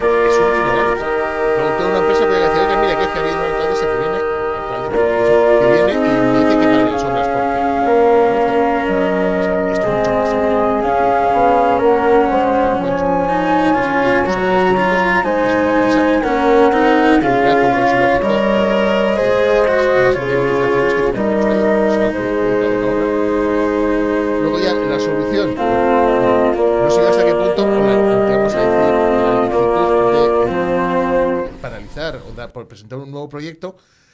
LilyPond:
<<
  \new Staff \with { instrumentName = "flute" } { \time 4/4 \tempo 4 = 61 d''4 dis''2.~ | dis''4 d''4 dis''4 f''4~ | f''4 dis''2 f''4 | fis''4 gis''4. ais''4 gis''8~ |
gis''8 fis''4 f''4 dis''4.~ | dis''8 cis''4 dis''4 c''4.~ | c''2 f''8 dis''8 d''4 | dis''2 d''4 c''4 | }
  \new Staff \with { instrumentName = "horn" } { \time 4/4 ais'1~ | ais'2 gis'2 | ais'2 gis'2 | ais'8 c''8 cis''2~ cis''8 c''8~ |
c''8 ais'4 gis'8 cis''4. c''8~ | c''8 gis'4 ais'4 gis'4.~ | gis'2 f'2 | g'4 f'2. | }
  \new Staff \with { instrumentName = "cello" } { \time 4/4 f'4 g'2.~ | g'4 f'4 dis'4 cis'4~ | cis'2 c'4 cis'4~ | cis'4. dis'8 f'8 fis'8 f'8 dis'8~ |
dis'8 cis'8 dis'8 f'4 ais'4 gis'8 | fis'8 f'4 dis'2~ dis'8~ | dis'2 c'4 ais4~ | ais4 c'4 ais4 c'4 | }
  \new Staff \with { instrumentName = "bassoon" } { \time 4/4 ais4 dis2.~ | dis4 ais4 c'4 cis'4 | ais4 fis4 gis4 cis'8 b8 | ais8 gis8 f4 cis'8 fis4 gis8~ |
gis8 ais8 c'8 cis'4 g4 gis8~ | gis8 cis4 g4 gis4.~ | gis2 a4 ais4 | g4 a4 ais4 f4 | }
>>